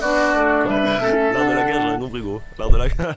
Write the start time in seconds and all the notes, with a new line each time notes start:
0.00 B3 D4 F#4 D5
0.33 A3
0.66 G3 B4 E5
0.98 A3 C#4 A4
1.32 D3 D4 F#5